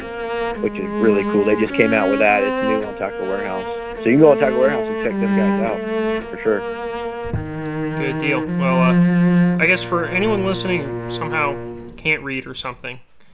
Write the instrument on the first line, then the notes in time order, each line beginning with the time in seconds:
cello
0.00 A#3
0.55 G#3
1.68 C#4
2.26 C4
2.83 A#3
3.96 A3
5.08 G3
5.70 A3
6.22 A#3
7.33 D#3
8.46 F3
9.61 A#2